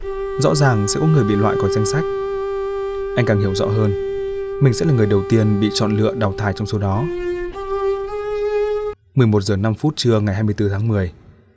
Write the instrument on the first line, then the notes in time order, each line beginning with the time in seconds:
viola
0.02 G4
6.94 F4
7.53 G4
8.07 G#4